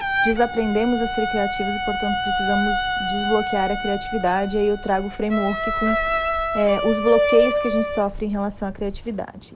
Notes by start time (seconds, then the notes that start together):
0.00 G5
0.36 F#5
5.29 E5
6.66 D5